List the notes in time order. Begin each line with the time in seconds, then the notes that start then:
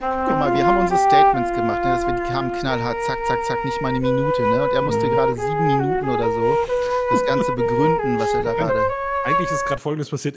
0.00 C4
0.44 F4
0.90 G4
1.33 F4
2.68 A#4
4.01 B4
4.89 A#4
5.37 G#4
5.78 F#4
6.02 G#4
6.21 A#4
6.67 B4
7.57 A#4
7.98 G#4
8.44 A#4
8.67 C5
8.88 C#5